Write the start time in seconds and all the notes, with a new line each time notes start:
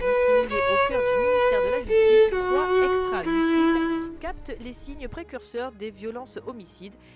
0.00 B4
0.50 C#5
0.90 B4
1.88 A4
2.31 F#4
3.24 E4